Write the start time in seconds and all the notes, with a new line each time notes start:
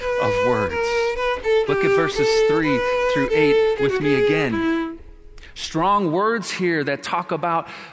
0.00 B4
0.69 A#4
1.16 B4
1.43 A4
1.66 G4
2.15 A4
2.62 B4
3.29 A4
3.77 G#4
3.89 F#4
4.02 G#4
4.51 E4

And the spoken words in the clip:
of words. Look at verses 3 through 8 with me again. Strong words here that talk about